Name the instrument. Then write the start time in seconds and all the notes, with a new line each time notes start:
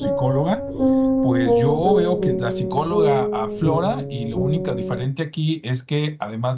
tuba
0.00 C#4
0.78 C4
1.45 A#3
1.84 G#3
2.19 F#3
2.89 G#3
3.64 C#3
4.34 F#3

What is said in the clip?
psicóloga, pues yo veo que la psicóloga aflora y lo único diferente aquí es que además